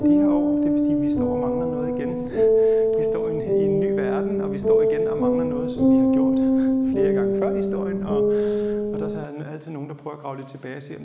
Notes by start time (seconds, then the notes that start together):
0.00 D4
1.15 B3
2.34 A3
3.46 G3
4.62 A3
5.19 B3
5.78 C4
6.93 G3
8.07 G#3